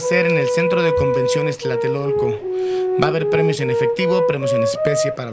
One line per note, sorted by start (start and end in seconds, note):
0.00 1.58 B4
1.61 1.99 A#4
1.99 2.39 G#4
2.41 3.17 F#4
3.17 3.56 G#4
3.58 3.97 A#4
3.97 4.36 B4
4.38 4.74 C#5
4.74 5.14 D#5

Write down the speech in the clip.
ser en el Centro de Convenciones Tlatelolco. Va a haber premios en efectivo, premios en especie para